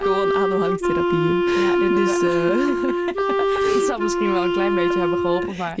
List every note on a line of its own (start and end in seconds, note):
0.00 0.79 G4
0.80 3.14 F4
3.14 3.93 G4
3.97 5.50 F4